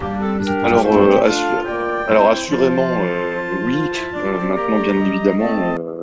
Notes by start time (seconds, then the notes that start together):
0.00 G3 A#3 D4 G4
0.20 C4 A4
0.37 D4
0.43 G4 A#4
0.82 A3 C4 F4 C5
1.03 G4
1.23 D4 F4 A4 F5
1.64 A#3 D5 G5
2.06 C4 E4 C5
2.48 F3 F4 A5
3.71 F4
3.93 E4
4.12 D4 D5
4.36 C4
4.52 A#3 G4 A#5
4.75 A3
4.97 G3 D#5
5.37 A3 C4 A5